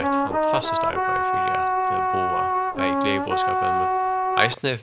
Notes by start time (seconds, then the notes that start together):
0.00 C#4
0.32 D#4
0.63 E4
0.94 F#4
2.75 C#4
3.29 F#4